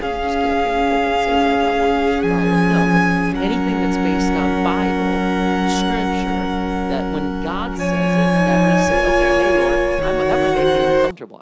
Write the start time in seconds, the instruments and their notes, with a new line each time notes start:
0.00 viola C#4, cello C#4, violin G#4 F5
2.22 cello F3, violin G#5
3.32 cello F#3, violin A#4 F#5
7.76 cello F3, violin C#5 G#5
8.33 viola D#4
8.89 cello A#3, viola F4
9.98 cello D#3, viola F#4, violin F#5
10.55 violin C5